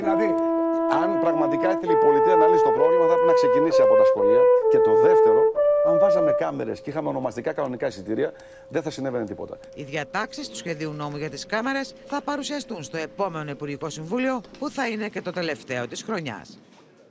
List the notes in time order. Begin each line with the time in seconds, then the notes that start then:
0.02 E4
1.85 A4
2.77 B4
3.70 C5
4.18 B4
4.62 A4
5.55 D5
6.47 C5